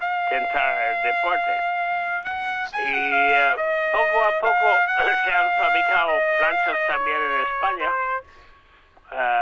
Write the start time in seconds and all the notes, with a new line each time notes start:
0.00 F5
2.24 F#5
2.72 G#5
2.93 F#5
3.11 F5
3.56 D#5
4.44 F5
4.87 F#5
5.30 F5
6.07 D#5
6.50 F5
6.72 D#5
6.92 C#5
7.80 C5